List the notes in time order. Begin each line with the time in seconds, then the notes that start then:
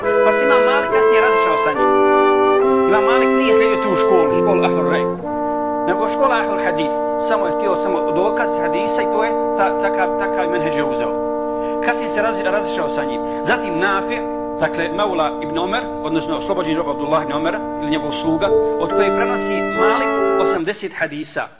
0.00 G#3 E4 B4
0.89 A3 A4 C5
1.72 B3 D4 G4 D5
2.61 C4 E5
3.44 A3 A4
4.31 F3 F5
5.16 A#3 D4 A#4
18.46 A3
18.89 G3 E5
19.74 A3 C#4 A4
20.16 G4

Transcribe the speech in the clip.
Pa se Imam Malik kasnije razišao sa njim. Imam Malik nije slijedio tu školu, školu Ahlul Rej, nego škola Ahlul Hadith. Samo je htio samo dokaz hadisa i to je ta, takav, takav menheđe uzeo. Kasnije se raz, razišao sa njim. Zatim Nafi, dakle Maula ibn Omer, odnosno oslobođeni rob Abdullah ibn Omera, ili njegov sluga, od koje prenosi Malik 80 hadisa.